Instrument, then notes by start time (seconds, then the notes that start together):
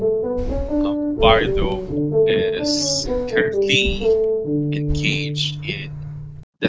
tuba
0.00 A3
0.23 B3
0.48 C#4
0.68 D4
1.18 A3
1.43 G3
1.63 F#3
1.89 D3
2.11 A3
2.59 D4
2.80 C#4
3.07 B3
3.30 A3
3.52 G3
4.00 A3
4.44 D3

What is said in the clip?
um, Bardo is currently engaged in the